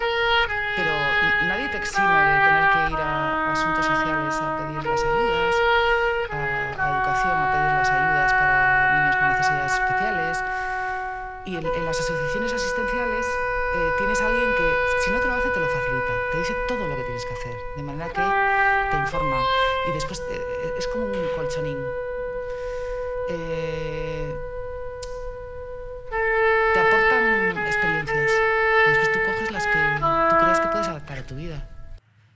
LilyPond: \new Staff \with { instrumentName = "oboe" } { \time 4/4 \tempo 4 = 62 ais'8 gis'4. g'4 dis'4~ | dis'4 ais'4. gis'8 fis'4~ | fis'1 | b'1~ |
b'2~ b'8. g'4 c''16~ | c''8. b'2.~ b'16~ | b'2. a'4~ | a'8 gis'8 a'4. gis'8 e'4 | }